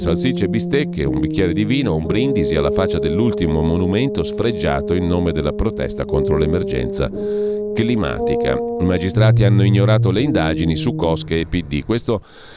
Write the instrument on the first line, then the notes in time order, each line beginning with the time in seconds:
tuba
0.00 F3
1.01 D#3
2.03 G#3
6.07 G3
7.14 G#3
8.15 A#3
9.13 A#2
10.17 D#3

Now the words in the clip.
Salsicce e bistecche, un bicchiere di vino, un brindisi alla faccia dell'ultimo monumento sfregiato in nome della protesta contro l'emergenza climatica. I magistrati hanno ignorato le indagini su Cosche e PD. Questo